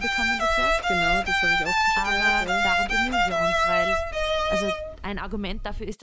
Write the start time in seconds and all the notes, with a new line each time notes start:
0.00 G5
0.39 E5
0.83 F5
1.26 G5
1.65 A5
2.04 G5
2.47 F5
2.88 G5
3.12 F5
3.30 E5
4.12 D#5